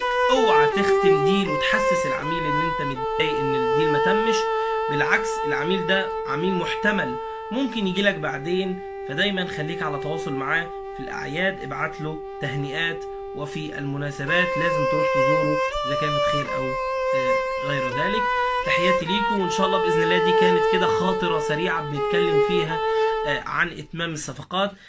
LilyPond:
\new Staff \with { instrumentName = "violin" } { \time 4/4 \tempo 4 = 82 b'8 a'8 g'4 c''4 b'4 | a'1~ | a'2. g'4~ | g'1~ |
g'2.~ g'8 c''8~ | c''4. d''4 c''4.~ | c''8 b'4 c''8 ais'8 a'4.~ | a'2 gis'4 a'4 | }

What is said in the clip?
اوعى تختم ديل وتحسس العميل إن أنت متضايق إن الديل ما تمش. بالعكس العميل ده عميل محتمل. ممكن يجي لك بعدين فدايما خليك على تواصل معاه في الأعياد ابعت له تهنئات وفي المناسبات لازم تروح تزوره إذا كانت خير آه، غير ذلك. تحياتي ليكم وإن شاء الله بإذن الله دي كانت كده خاطرة سريعة بنتكلم فيها آه، عن إتمام الصفقات.